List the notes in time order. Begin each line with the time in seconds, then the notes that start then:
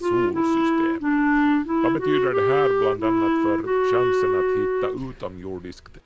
0.00 F4
0.32 E4
0.98 D4
1.65 E4
1.98 F#4
2.30 G4
2.98 E4
3.63 F#4